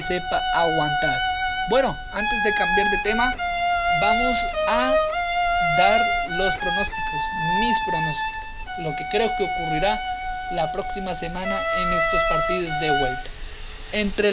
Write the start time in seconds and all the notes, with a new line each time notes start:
0.00 F#5
2.17 G#5
3.05 F#5
3.37 F5
4.53 D#5
5.12 F5
6.27 F#5
6.59 G#5
6.91 A5
8.65 F#5
11.43 E5
12.66 F#5